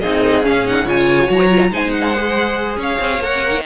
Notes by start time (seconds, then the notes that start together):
0.00 C4 D#4 G#4 D#5
0.43 C#4 F5
0.65 D#4 F#5
0.84 C#3 F4 C#5 G#5
1.28 F#3 F#4 A#5
1.49 F4
1.70 G#3 D#4 C5 G#5
1.90 F#5
2.15 G#4
2.76 C#4 C#5 F5
2.99 C4
3.19 A#3 A#4 F#5